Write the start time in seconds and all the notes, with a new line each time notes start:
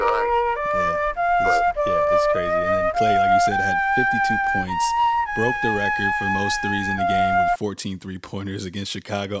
0.00 A#4
0.55 D5
1.15 F5
1.75 D5
2.33 D#5
2.93 F5
3.49 G5
4.67 A#5
5.25 G#5
6.97 F5